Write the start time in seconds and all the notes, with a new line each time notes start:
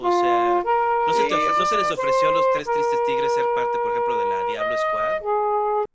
0.01 F4
0.64 A#4
1.29 D5
1.96 C5
2.65 A#4
4.57 D#5
5.21 G#4